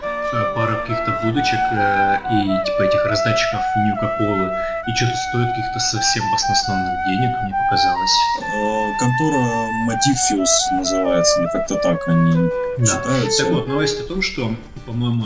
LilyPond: \new Staff \with { instrumentName = "flute" } { \time 4/4 \tempo 4 = 136 d''2 e''4 fis''4 | g''4 fis''8 e''8 d''4 e''4 | fis''4 e''2 fis''4~ | fis''4. g''8 a''8 g''8 fis''4~ |
fis''4 g''4 ais''4 a''4~ | a''2~ a''8 g''8 fis''8 e''8 | fis''8 e''8 d''4 e''8 d''8 cis''4 | b'4 cis''4 a'4 gis'4 | }